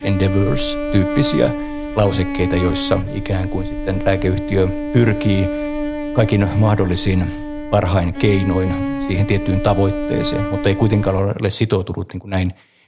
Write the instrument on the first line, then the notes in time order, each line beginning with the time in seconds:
viola
0.01 D4
2.02 C#4
3.05 D4
8.13 C#4
9.12 D4